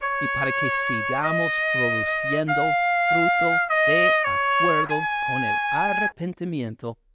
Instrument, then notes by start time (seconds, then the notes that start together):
trumpet
0.01 C#5
1.22 D#5
2.47 F5
3.69 D#5
4.24 C#5
4.89 G#5